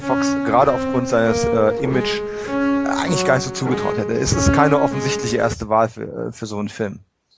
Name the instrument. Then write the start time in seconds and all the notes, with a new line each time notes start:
double bass
0.00 C#4
0.64 C4
1.23 A#3
1.91 G#3
2.46 C#4
3.05 F#3
3.69 G#3
4.32 C#4
4.91 G#3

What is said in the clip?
Fox gerade aufgrund seines äh, Image eigentlich gar nicht so zugetraut hätte. Es ist keine offensichtliche erste Wahl für, äh, für so einen Film.